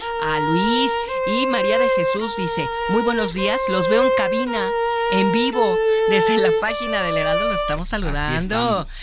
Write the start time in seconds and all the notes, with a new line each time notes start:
0.00 A#4
1.08 C5
2.19 A#4
3.36 C5
4.46 A#4
5.52 A4
6.66 D5